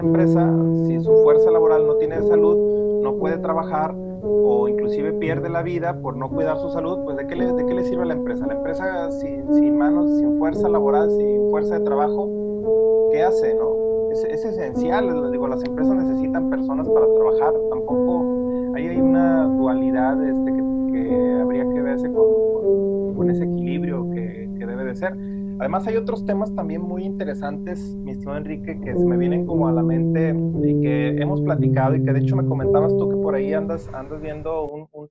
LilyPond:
\new Staff \with { instrumentName = "tuba" } { \time 4/4 \tempo 4 = 57 e4 a4 gis4 fis4 | gis4 cis4 cis'4 b4 | cis'4 d'4 gis2 | a2 b4 c'4 |
a4 b4 c'2 | b4 a8 g8 f4 g4~ | g2.~ g8 f8 | e4 d4 c4 g4 | }